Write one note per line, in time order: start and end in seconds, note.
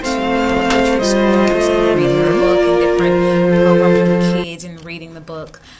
0.00 1.01 A3
0.00 1.01 C4
0.00 2.46 C5
0.00 0.99 F5
0.99 1.50 G3
0.99 4.44 F4
0.99 1.97 D#5
1.52 1.98 A3
1.98 2.96 A#3
1.98 3.00 D5
2.49 3.48 A#4
2.98 4.44 F3
2.98 4.44 C5
3.49 4.44 A4